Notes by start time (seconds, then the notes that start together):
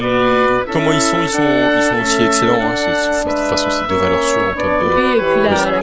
0.00 B3 F#4 B4 D5
0.65 C#4 E4 A4 E5
1.32 D4 F#5
1.97 A3 C#4 E5
2.59 D4 F#5
3.23 G#3 B4 E5
3.87 A#3 C#4 C#5
4.54 B3 D4 D5
4.84 F#4 B4
5.16 E3 G4 C#5
5.49 C#4 A#4 D5
5.64 G#4 E5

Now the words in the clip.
Comment ils sont? Ils sont ils sont aussi excellents. Hein. De toute façon, c'est deux valeurs sûres en termes de, Oui, et puis la, la,